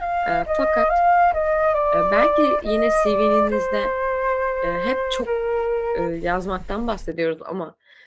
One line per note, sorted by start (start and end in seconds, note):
0.00 0.43 F5
0.46 0.89 D#5
0.89 1.32 F5
1.33 1.74 D#5
1.74 2.60 D5
2.64 3.06 D#5
3.06 3.49 D5
3.50 5.24 C5
5.25 6.12 A#4